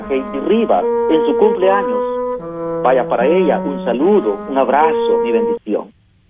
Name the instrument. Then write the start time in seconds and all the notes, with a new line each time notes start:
bassoon
0.00 G#3
0.79 A#3
1.58 B3
2.38 E3
3.18 F#3
3.98 G#3
4.77 A#3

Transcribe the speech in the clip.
Heidi Rivas en su cumpleaños. Vaya para ella un saludo, un abrazo, mi bendición.